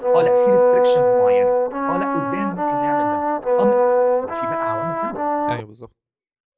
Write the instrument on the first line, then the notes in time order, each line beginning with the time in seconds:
trombone
0.00 B3
1.71 C#4
2.56 D4
3.42 B3
4.29 E4
5.15 D4